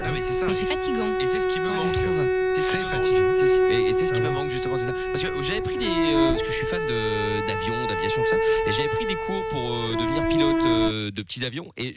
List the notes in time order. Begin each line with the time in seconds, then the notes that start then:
0.00 F#4
5.83 E4
6.34 A4
9.91 E4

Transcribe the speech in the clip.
Non hein. mais c'est ça. Mais c'est fatigant. Et c'est ce qui me Ouais, je manque. trouve. C'est me manque. fatigant. C'est ce qui- et et c'est ce Ah qui me bon manque justement, c'est ça. Parce que j'avais pris des, euh, parce que je suis fan de d'avion, d'aviation, tout ça, et j'avais pris des cours pour euh, devenir pilote euh, de petits avions, et